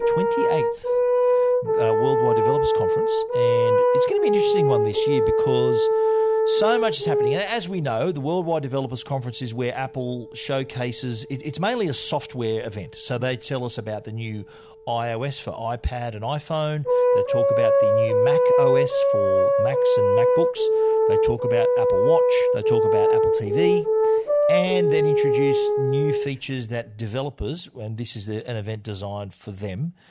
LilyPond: \new Staff \with { instrumentName = "horn" } { \time 4/4 \tempo 4 = 73 ais'4 b'4 a'2 | b'4 gis'4 a'2~ | a'8 gis'8 a'2.~ | a'1~ |
a'1~ | a'8 b'8 cis''4 b'4 cis''4 | b'4 a'4 b'4. a'8~ | a'8 gis'8 a'8 d''8 gis'2 | }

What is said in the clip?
28th uh, Worldwide Developers Conference. And it's going to be an interesting one this year because so much is happening. And as we know, the Worldwide Developers Conference is where Apple showcases, it, it's mainly a software event. So they tell us about the new iOS for iPad and iPhone. They talk about the new Mac OS for Macs and MacBooks. They talk about Apple Watch. They talk about Apple TV. And then introduce new features that developers, and this is an event designed for them,